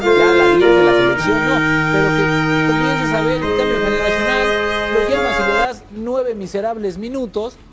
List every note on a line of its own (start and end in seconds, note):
0.00 0.59 A3
0.00 1.13 F4
0.00 0.61 C5
0.00 0.57 F5
0.59 1.16 A#3
0.59 3.40 A#4
0.59 1.16 D5
1.13 3.42 D#3
1.13 3.96 D#4
1.13 3.41 G5
3.40 5.12 G#3
3.40 5.10 C5
3.40 5.11 D#5
3.98 5.65 G#4
5.12 5.65 C#4
5.12 5.40 C#5
5.12 5.65 F5
5.40 5.65 C5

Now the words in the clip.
ya la 10 de la selección, no, pero que comiences a ver el cambio generacional, lo llamas y le das nueve miserables minutos,